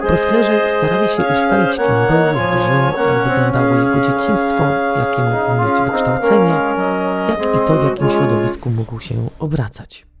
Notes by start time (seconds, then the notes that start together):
0.00 G#3 G#4 C5 D#5
1.16 C#4 C#5 F5
1.48 C5
1.76 A#3 C#4 C#5 F#5
2.07 D#4
2.34 F3 F4 G#5
2.94 A#3 C#4 F#5
3.27 C4
3.51 C#4 G#4 F5
4.15 C#3
5.31 D#4
5.57 C#4 F4
5.91 C4 D#4
6.19 A#3 C#4 A#4
6.46 G#3
6.75 F#3 D#5
7.36 G#3 C4 G#4
7.67 F#4
7.96 C#3 G#3 F4 C#5